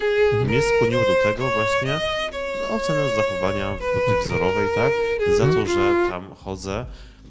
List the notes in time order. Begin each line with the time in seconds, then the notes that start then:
0.00 G#4
0.47 A#4
0.90 C5
1.40 C#5
1.85 D#5
2.31 C#5
3.80 B4
4.28 A#4
5.18 G#4
5.41 F#4
5.66 F4